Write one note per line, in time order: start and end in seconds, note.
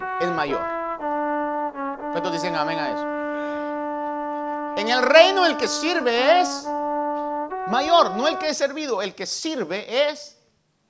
0.00 0.47 F#4
0.50 0.99 E4
0.99 1.73 D4
1.73 1.98 C#4
1.99 6.11 D4
6.16 6.62 C#4
6.62 7.50 D4
7.50 8.49 F#4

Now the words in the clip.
es mayor. ¿Cuántos dicen amén a eso? En el reino el que sirve es mayor, no el que es servido, el que sirve es